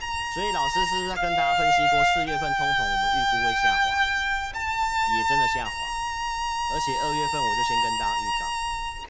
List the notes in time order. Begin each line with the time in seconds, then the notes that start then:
0.00 A#5
1.15 F5
2.26 G5
4.54 A5
5.64 A#5